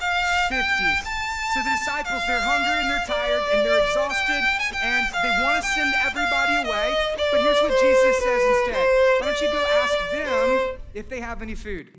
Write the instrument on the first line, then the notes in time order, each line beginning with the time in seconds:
violin
0.00 F5
0.50 G5
1.04 A5
2.04 F5
3.08 D5
4.09 G5
4.59 G#5
4.72 G5
5.13 F5
5.62 G5
6.15 F5
6.64 D#5
7.17 D5
7.68 C5
8.20 B4
8.73 C5
9.21 D5
10.25 C5